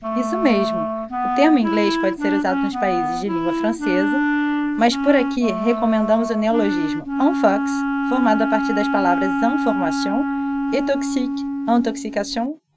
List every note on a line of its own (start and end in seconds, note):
0.02 1.09 A3
1.09 1.61 B3
1.61 2.15 E4
2.17 2.44 D4
2.44 2.71 C#4
2.71 3.25 B3
3.25 3.78 E4
3.78 4.86 D4
4.87 5.39 C#4
5.39 6.47 A3
6.50 7.02 D4
7.02 12.43 C#4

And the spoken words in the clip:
Isso mesmo. O termo inglês pode ser usado nos países de língua francesa, mas por aqui recomendamos o neologismo infox, formado a partir das palavras information e toxique, intoxication